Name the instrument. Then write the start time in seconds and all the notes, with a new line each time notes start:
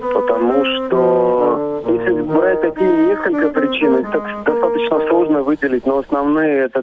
bassoon
0.00 B3
0.47 C4
0.91 F3
1.36 D3
1.82 A#2
2.27 D#3
2.76 D#4
3.31 D4
3.53 C4
3.80 A#3
4.02 G#3
4.45 A#3
4.92 D#3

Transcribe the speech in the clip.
Потому что если брать такие несколько причин, их так достаточно сложно выделить, но основные это